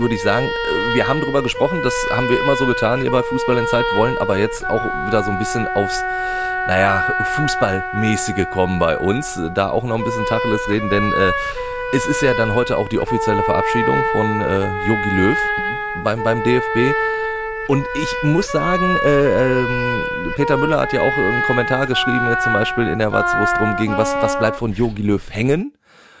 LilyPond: \new Staff \with { instrumentName = "oboe" } { \time 4/4 \tempo 4 = 78 ais'2 b'2 | ais'2 fis'2~ | fis'1~ | fis'4 b'4 cis''4 b'4~ |
b'4 a'2 gis'4~ | gis'4 a'2 b'4 | cis''4 b'4. ais'8 gis'4~ | gis'8 fis'4. f'4 cis'4 | }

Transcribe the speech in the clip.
würde ich sagen, äh, wir haben drüber gesprochen, das haben wir immer so getan hier bei Fußball in Zeit, wollen aber jetzt auch wieder so ein bisschen aufs naja, Fußballmäßige kommen bei uns. Da auch noch ein bisschen Tacheles reden, denn äh, es ist ja dann heute auch die offizielle Verabschiedung von äh, Jogi Löw mhm. beim, beim DFB. Und ich muss sagen, äh, ähm, Peter Müller hat ja auch einen Kommentar geschrieben, jetzt zum Beispiel in der Watz, wo es drum ging, was, was bleibt von Yogi Löw hängen.